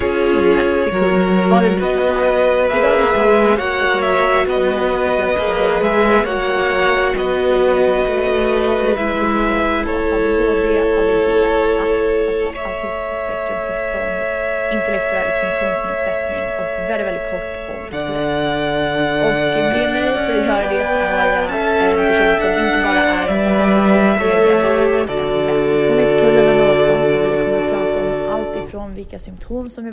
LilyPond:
<<
  \new Staff \with { instrumentName = "violin" } { \time 4/4 \tempo 4 = 67 cis''2 dis''4 e''4 | fis''8 e''8 dis''4. e''8 fis''4 | dis''2 e''4 cis''4~ | cis''2 e''2~ |
e''1 | fis''2. g''4 | a''8 g''8 fis''4 e''2 | d''1 | }
  \new Staff \with { instrumentName = "violin" } { \time 4/4 gis'4 ais'4 b'2 | cis''4 b'2 cis''4 | b'2. a'4~ | a'2 cis''2~ |
cis''1 | d''1 | e''4. d''4. cis''4 | a'1 | }
  \new Staff \with { instrumentName = "viola" } { \time 4/4 f'4 fis'2 gis'4 | fis'2 gis'4 fis'4~ | fis'2 e'2~ | e'2 a'2~ |
a'1~ | a'2. b'4 | a'4. b'16 c''16 b'4 a'8 g'8 | fis'1 | }
  \new Staff \with { instrumentName = "cello" } { \time 4/4 cis'4 fis4 b4 ais8 gis8 | ais4 b4 ais8 gis8 ais4 | b4 a4 gis4 a4~ | a1~ |
a1 | d2 d'8 cis'8 b4 | cis'4 d'4 g4 a4 | d1 | }
>>